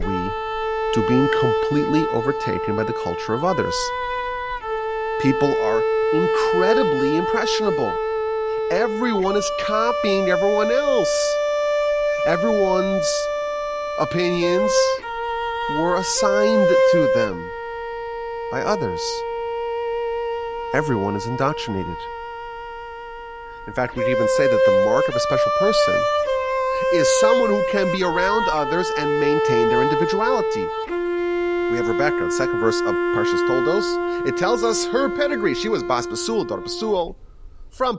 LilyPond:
\new Staff \with { instrumentName = "violin" } { \time 4/4 \tempo 4 = 52 a'2. b'4 | a'1 | d''1~ | d''8 c''8 ais'4 c''4 ais'4~ |
ais'1~ | ais'8. c''4 d''4 c''4~ c''16~ | c''16 ais'8 a'2 f'4~ f'16~ | f'1 | }